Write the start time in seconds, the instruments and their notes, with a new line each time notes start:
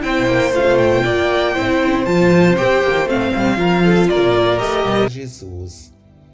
0.00 cello C4, viola E4, violin C5 G5
0.26 cello A#3
0.50 cello A3, viola F4, violin F5
0.78 violin G5
1.03 cello A#3, violin D5
1.54 cello C4, viola E4, violin C5
2.04 cello F3, viola F4, violin A5
2.56 cello C4, viola G4, violin G5
2.82 cello A#3
3.06 cello A3, viola C4, violin F5
3.35 cello G3
3.56 cello F3, viola F4, violin A#4
3.83 violin A4
4.09 cello A#3, violin A#4 D5
4.58 cello A3, viola G4, violin D#5
4.85 cello G3